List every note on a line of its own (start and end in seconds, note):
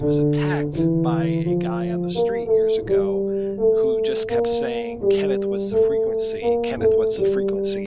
0.00 0.70 D3
0.75 1.44 E3
1.44 2.15 F3
2.15 2.45 A#3
2.45 2.81 A3
2.87 3.57 G3
3.57 4.29 A3
4.29 5.00 A#3
5.02 5.71 G3
5.71 6.42 A3
6.42 6.77 A#3
6.80 7.16 A3
7.18 7.86 G3